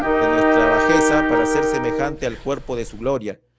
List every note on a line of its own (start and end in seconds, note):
0.00 2.16 D#3
0.00 2.16 D#4
0.00 2.13 G4
0.00 0.87 D#5
0.89 2.16 A#4